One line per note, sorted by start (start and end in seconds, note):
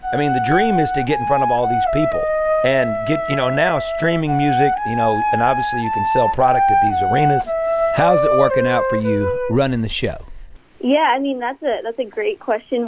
0.00 1.06 F#5
1.06 1.60 G#5
1.60 1.86 F#5
1.86 2.11 E5
2.11 2.64 D#5
2.64 4.23 E5
4.25 4.75 F#5
4.75 5.81 G#5
5.81 6.34 A5
6.38 6.89 G5
6.89 7.42 F#5
7.46 7.97 E5
7.97 8.49 D5
8.49 9.02 C5
9.03 9.56 B4